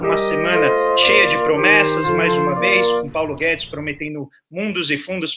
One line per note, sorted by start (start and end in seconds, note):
0.00 0.51 G3
0.00 0.52 G4
0.00 0.51 A#4
0.00 1.00 D#5
0.51 1.02 A3
0.51 1.53 F4
0.51 1.31 C5
1.00 1.55 A#3
1.00 1.51 D5
1.31 2.05 A#4
1.54 2.06 D#3
1.54 2.03 G4
1.54 2.55 C5
2.03 2.57 F3
2.03 3.05 F4
2.03 2.56 A4
2.55 3.08 A#3
2.55 3.09 A#4
2.55 3.06 D5